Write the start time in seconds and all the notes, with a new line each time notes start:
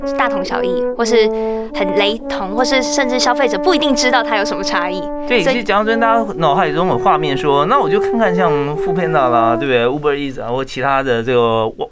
0.00 C#4
0.49 B3
0.98 A3
1.69 D4
2.18 C#4
2.43 D4
5.80 C#4
6.29 F#4
7.72 G4
8.20 A4
8.73 G4
8.98 F#4
9.19 E4